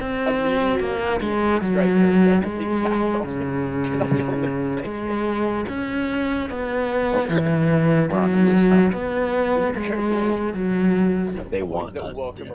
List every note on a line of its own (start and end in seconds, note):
0.00 0.79 C4
0.79 1.20 A#3
1.20 1.61 G#3
1.61 2.42 F#3
2.43 3.23 G#3
3.23 4.84 C#3
4.84 5.65 G#3
5.68 6.49 C#4
6.49 7.28 B3
7.28 8.09 E3
8.11 8.92 F#3
8.92 9.73 B3
9.75 10.54 G#3
10.54 11.35 F#3